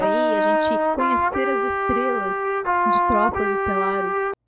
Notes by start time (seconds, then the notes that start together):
0.00 D#4
0.98 F4
1.33 G4
2.65 F4
3.34 G4